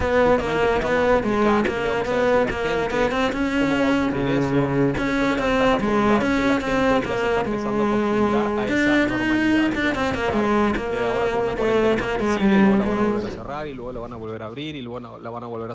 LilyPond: \new Staff \with { instrumentName = "cello" } { \time 4/4 \tempo 4 = 145 b4 ais4 b4 gis4 | ais4 b4 ais4 b8 c'8 | cis'2 cis2 | cis'4 c'4 gis4 cis'4 |
c'4 ais4 gis2~ | gis4 d'4 dis'4. d'8 | c'8 ais8 gis4 ais2 | a4 ais8 gis8 g4 gis4 | }